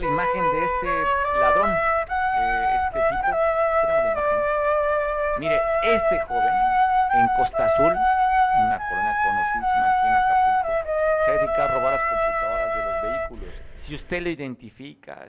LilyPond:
\new Staff \with { instrumentName = "flute" } { \time 4/4 \tempo 4 = 144 b'2 cis''4 d''4 | e''4 fis''2 e''8 fis''16 g''16 | e''2 d''2~ | d''4 e''2 fis''4~ |
fis''4 g''8 fis''8 e''4 fis''4~ | fis''4 gis''2 fis''4~ | fis''4. e''8 dis''4. e''8~ | e''1 | }